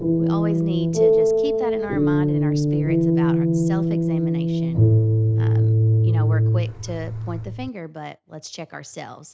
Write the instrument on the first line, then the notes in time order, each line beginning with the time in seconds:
tuba
0.00 E3
0.94 A3
1.91 D3
2.84 E3
4.76 A2